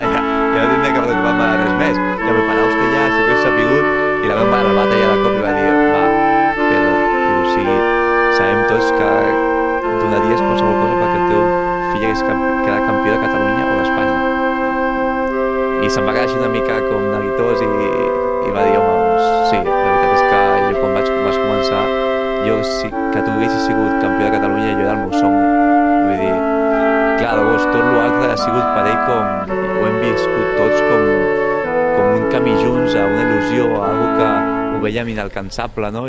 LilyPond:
<<
  \new Staff \with { instrumentName = "flute" } { \time 4/4 \tempo 4 = 55 a'4. b'8 cis''4 d''4~ | d''4 fis''8 g''8 a''4 g''4~ | g''4 a''2 g''4~ | g''2 e''2~ |
e''4 f''4 g''4 e''4~ | e''4 g''2 f''4 | e''4 d''2 cis''4 | d''8 cis''8 b'8 a'8 b'4 a'4 | }
  \new Staff \with { instrumentName = "oboe" } { \time 4/4 e'4 fis'8. gis'16 a'2 | b'4 a'2 d''4 | c''1~ | c''1~ |
c''2 d''4 c''4~ | c''4 a'2.~ | a'8 g'8 fis'4 e'4 a'4~ | a'2 gis'4 e'4 | }
  \new Staff \with { instrumentName = "clarinet" } { \time 4/4 cis'4 d'4 e'4 fis'4 | g'4 d'8 e'8 f'2 | e'4 f'2 e'4~ | e'2 g'2~ |
g'4 a'4 g'2~ | g'4 e'2 d'4 | cis'4 d'4 b4 fis'4~ | fis'4 b8 cis'8 d'4 cis'4 | }
  \new Staff \with { instrumentName = "bassoon" } { \time 4/4 a4 fis4 a4 d4 | g4 d4 d'8 c'8 ais4~ | ais4 a8 g8 f4 c'4~ | c'1 |
b4 a4 b4 c'4~ | c'4 cis'2 d'4 | a4 b4 gis4 fis8 e8 | d4 e2 a,4 | }
>>